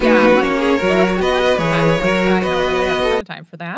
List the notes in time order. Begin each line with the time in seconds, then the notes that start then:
0.00 B3 D#4 F#4 B4
0.39 A#3 C#4 C#5
0.59 G#4
0.77 F#3 F#4 A#4
1.19 B3 B4 D#5
1.57 E3 G#4 C#5
2.02 F#3 F#4 A#4
2.41 B3 B4 D#5
3.03 A4